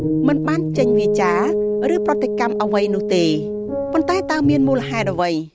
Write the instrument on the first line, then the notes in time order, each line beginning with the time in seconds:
tuba
0.00 D#3
0.75 G#3
3.68 C#4
4.43 C#3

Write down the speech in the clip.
មិនបានចេញវាចាឬប្រតិកម្មអ្វីនោះទេប៉ុន្តែតើមានមូលហេតុអ្វី